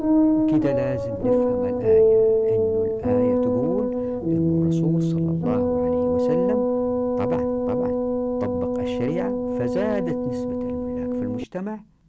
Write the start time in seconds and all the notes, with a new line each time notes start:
0.00 D#4
0.61 C#4
1.22 B3
1.82 A3
3.02 B3
4.22 E3
5.42 B3